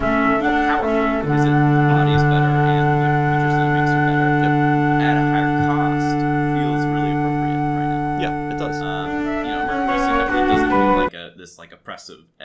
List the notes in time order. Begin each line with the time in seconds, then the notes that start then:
0.00 A3 C#4 A4 E5
0.40 D4 F#5
0.81 A3 C#4 E5
1.23 D3 D4 F#5
9.05 D4
9.24 E5
9.44 F#5
9.67 C#4
9.85 B3 C#4 C#5
10.07 A#3
10.27 B3 D4 F#4
10.48 A3
10.70 G3 B4
10.88 F#3